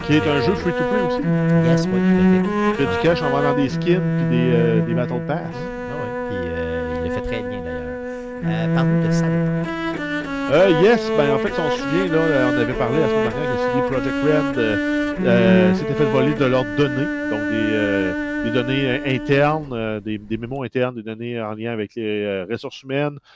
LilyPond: \new Staff \with { instrumentName = "cello" } { \time 4/4 \tempo 4 = 98 ais4 b4 e4 fis4 | gis8 ais8 b4 e2~ | e4 b2.~ | b4.~ b16 e2 e'16~ |
e'16 d'8 cis'8 b8 a4 b8 cis'8 d'16~ | d'8. a4 b4 cis'4 d'16~ | d'8. fis4 a4 d'4~ d'16~ | d'1 | }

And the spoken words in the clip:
Qui est un jeu free-to-play aussi. Yes, oui, tout à fait. Il fait du cash en vendant des skins puis des, euh, des Battle Pass. Hum, ah oui, puis euh, il le fait très bien d'ailleurs. Euh, Parle-nous de Cyberpunk. Euh, yes, ben en fait, si on se souvient, là, on avait parlé la semaine dernière que CD Projekt Red euh, euh, s'était fait voler de leurs données, donc des, euh, des données internes, euh, des, des mémos internes, des données en lien avec les euh, ressources humaines,